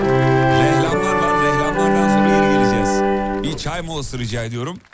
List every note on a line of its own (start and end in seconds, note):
0.00 0.87 C3
0.00 0.86 E4
0.00 0.86 G4
0.00 0.90 C5
0.88 1.74 F#3
0.88 3.46 D4
0.88 1.74 A4
0.88 1.73 D5
1.73 3.45 G3
1.73 3.45 G4
1.73 3.44 B4